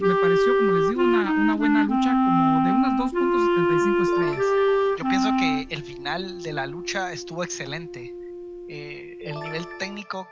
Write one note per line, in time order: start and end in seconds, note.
0.00 0.94 G4
0.95 1.23 F4
1.23 1.55 D#4
1.57 1.87 D4
1.87 3.12 C4
3.12 4.36 F4
4.36 4.98 G4
5.01 5.62 C4
5.62 10.00 F4